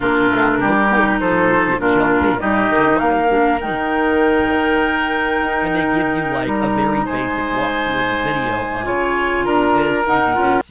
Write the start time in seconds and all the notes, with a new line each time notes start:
0.00 A#3 D4 F4 A#4
0.30 A3
0.59 G3 G4
0.91 D#4
1.19 F3 A4 C5
1.78 A#2 D4 F4 A#4
2.38 G3 D#4 G4 D#5
2.69 D#3
2.99 A#3 A#4 F5
3.28 D4
3.60 D#3 D#4 G5
5.40 D#4
6.46 G3 A#5
7.05 G#3 C5 G#5
8.83 C#3 F4 C#5
9.45 D4 A#4 A#5
10.06 D#4 F#5
10.33 C#4 F4